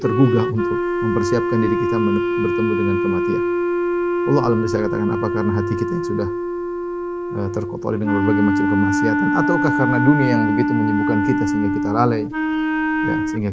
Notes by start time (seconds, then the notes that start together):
0.00 F#4
0.54 F4
8.03 D4
12.30 D#4